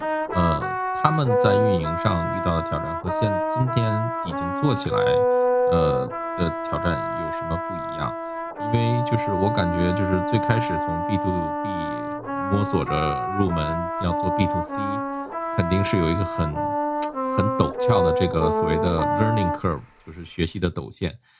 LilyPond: \new Staff \with { instrumentName = "trombone" } { \time 4/4 \tempo 4 = 98 dis'8 e'8 fis'4 b4 e'4~ | e'4 dis'4 e'4 cis'4 | b2 e'2~ | e'2 d'2~ |
d'1 | cis'4 fis'4 e'4 d'4 | cis'4 e'2 d'4 | c'4 b4 a4 d'4 | }